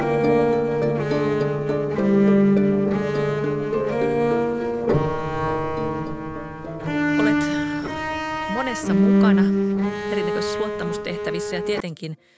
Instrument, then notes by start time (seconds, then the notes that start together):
double bass
0.00 A#3
0.98 G#3
1.94 G3
2.93 G#3
3.90 A#3
4.92 D#3
6.86 D4
7.86 D#4
8.83 G3
9.82 G#3